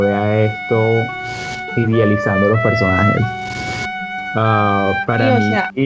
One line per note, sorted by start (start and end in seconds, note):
0.00 1.89 F#5
1.91 2.53 D5
2.53 3.17 E5
3.17 4.43 F#5
4.43 5.06 G5
5.08 5.70 F#5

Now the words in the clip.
vea esto idealizando los personajes. Ah, para, mí,